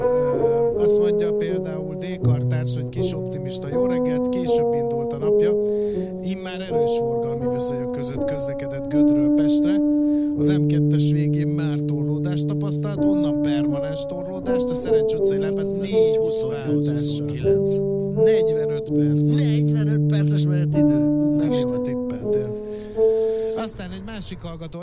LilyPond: \new Staff \with { instrumentName = "tuba" } { \time 4/4 \tempo 4 = 81 b8 ais8 gis4 fis4 b,4 | fis4 b4 ais4 gis4 | fis4 ais4 b4 cis'4 | d'2 d2~ |
d4. d'4 cis'4 b8 | a8 g4 a4 d4 g8~ | g8 a4 d2~ d8 | d'4 b4 gis4 a4 | }